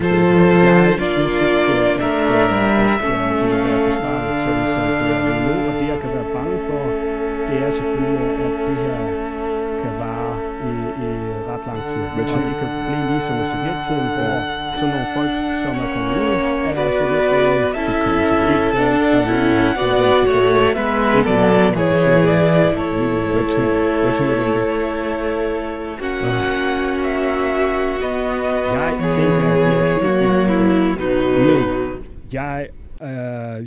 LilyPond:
<<
  \new Staff \with { instrumentName = "violin" } { \time 4/4 \tempo 4 = 60 c''4 d''4 e''4. f''8~ | f''2 e''2~ | e''2.~ e''8. fis''16~ | fis''1~ |
fis''8. d''4 e''4 fis''4~ fis''16~ | fis''8. e''8 d''8 cis''8 d''8 cis''4~ cis''16~ | cis''2 fis''4 e''4 | dis''4 cis''2 b'4 | }
  \new Staff \with { instrumentName = "violin" } { \time 4/4 a'4 f'4 ais'4 a'4~ | a'1~ | a'1~ | a'2.~ a'8. cis''16~ |
cis''8. b'4 a'2 d''16~ | d''16 cis''8 b'8 a'8 gis'4 a'4~ a'16~ | a'2 fis'2~ | fis'4 gis'4 fis'8 e'8 dis'4 | }
  \new Staff \with { instrumentName = "viola" } { \time 4/4 f'4 d'2 cis'4 | d'2 cis'2~ | cis'2.~ cis'8. d'16~ | d'2.~ d'8. cis'16~ |
cis'8. fis'4 e'4 d'8 e'8 fis'16~ | fis'8. b4 e'2~ e'16~ | e'2 cis'2 | b2 ais4 fis4 | }
  \new Staff \with { instrumentName = "cello" } { \time 4/4 f4 ais4 a8 g8 a4 | d2 a2~ | a2.~ a8. d16~ | d2~ d8. d'4 ais16~ |
ais8. b4 cis'4 d'8 cis'8 b16~ | b16 a8 gis8 fis8 e4 a4~ a16~ | a2 ais2 | b4 e4 fis4 b,4 | }
>>